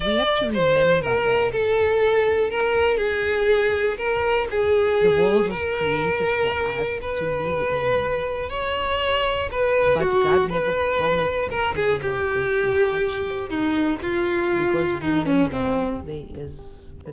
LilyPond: \new Staff \with { instrumentName = "violin" } { \time 4/4 \tempo 4 = 120 d''4 c''4 ais'4 a'4~ | a'4 ais'4 gis'2 | ais'4 gis'2 ais'4~ | ais'2 b'2~ |
b'4 cis''2 b'4 | fis'4 b'2 ais'8 gis'8 | g'2. dis'4 | f'2 dis'8 cis'8 c'4 | }